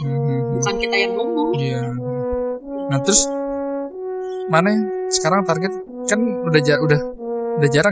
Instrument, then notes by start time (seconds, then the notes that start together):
horn
0.00 A#3
1.94 B3
2.59 C#4
3.90 F#4
5.87 B3
7.16 A#3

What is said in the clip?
Hmm, hmm, hmm. bukan kita yang ngomong. Iya. Nah terus mana sekarang target? Kan udah ja- udah udah jarang